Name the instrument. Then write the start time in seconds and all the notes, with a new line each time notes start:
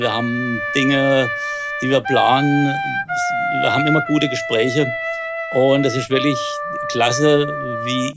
trumpet
0.00 D5
2.03 G5
3.07 F5
4.05 E5
6.10 D5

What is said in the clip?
Wir haben Dinge, die wir planen. Wir haben immer gute Gespräche. Und es ist wirklich klasse, wie